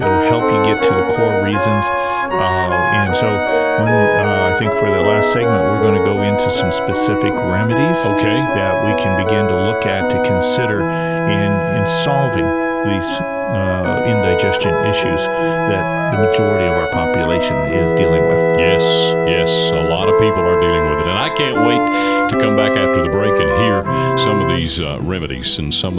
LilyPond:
<<
  \new Staff \with { instrumentName = "trumpet" } { \time 4/4 \tempo 4 = 78 fis''2 gis''4 ais''8 gis''8 | fis''4 gis''8 fis''8 e''4 fis''4~ | fis''2 gis''2 | fis''2 gis''2~ |
gis''2 fis''4 gis''4~ | gis''4 fis''4. e''4.~ | e''2 c''2 | f''4 e''4 d''4 c''4 | }
  \new Staff \with { instrumentName = "horn" } { \time 4/4 ais'8 a'8 ais'4 cis''2 | dis''8 cis''8 b'8 ais'8 gis'4 cis''8 ais'8 | b'2. cis''4~ | cis''4 b'2.~ |
b'4 cis''4 b'2~ | b'8 cis''16 dis''16 cis''4 b'4 gis'4~ | gis'2 a'2~ | a'8 b'8 c''4 b'4 g'4 | }
  \new Staff \with { instrumentName = "trombone" } { \time 4/4 dis'8 c'8 cis'8 dis'8 f'4 fis'8 f'8 | dis'2 e'8 dis'8 cis'4 | dis'8 e'8 fis'8 dis'8 e'2~ | e'4 dis'4 e'2~ |
e'2 dis'4 e'4~ | e'2 dis'4 b4~ | b2 e'2 | f'4 g'4. f'8 e'4 | }
  \new Staff \with { instrumentName = "tuba" } { \time 4/4 dis'4 ais4 cis'4 fis4 | b8 ais8 gis4 cis'8 b8 ais8 a8 | b8 cis'8 dis'8 b8 e'8 dis'8 cis'8 b8 | a4 b4 e2 |
e'4 cis'4 b8 a8 gis8 fis8 | e4 a4 b4 e4~ | e2 a2 | d'4 c'4 g4 c4 | }
>>